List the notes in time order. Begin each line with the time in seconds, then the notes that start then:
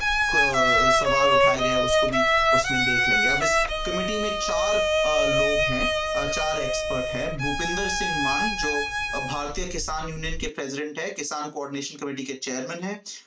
0.00 G#5
0.53 E5
1.04 C#5
1.58 D#5
2.12 E5
2.63 F#5
3.40 E5
3.68 D#5
7.39 G#5